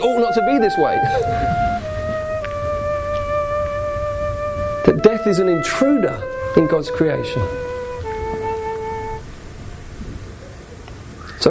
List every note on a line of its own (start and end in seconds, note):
0.00 0.58 F5
0.58 1.18 G5
1.19 1.80 F5
1.80 2.41 D#5
2.41 4.97 D5
4.97 6.18 E5
6.20 6.80 C5
6.84 8.03 B4
8.03 9.24 A4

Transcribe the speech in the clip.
ought not to be this way. that death is an intruder in God's creation. So,